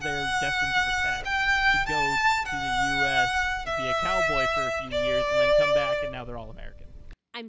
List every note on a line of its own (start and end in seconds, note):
0.00 1.22 F#5
1.24 1.86 G5
1.86 2.45 A5
2.45 3.65 F#5
3.65 4.88 E5
4.91 6.14 D5